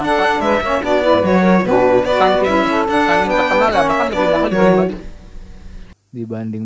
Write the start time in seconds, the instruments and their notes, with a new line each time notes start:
0.00 cello D4, saxophone D4 A4, violin F#5
0.39 cello G#3, saxophone B4, violin E5
0.60 cello A#3, saxophone C#4 C#5
0.82 cello B3, saxophone D4 F#4, violin D5
1.02 saxophone E4 B4
1.22 cello F#3, saxophone F#4, violin C#5
1.41 saxophone A#4
1.63 cello B2, saxophone D4 F#4, violin B4
2.03 cello B3, saxophone F#4 B4, violin D5
2.43 cello C#4, saxophone E4, violin E5
2.68 saxophone A4
2.87 saxophone D4, cello D4, violin F#5
3.26 cello B3, saxophone B4, violin G5
3.69 cello A#3, saxophone C#4 C#5, violin F#5
3.88 violin E5
4.11 cello B3, saxophone D4 B4, violin D5
4.30 saxophone E4
4.49 cello F#3, saxophone F#4 A#4, violin C#5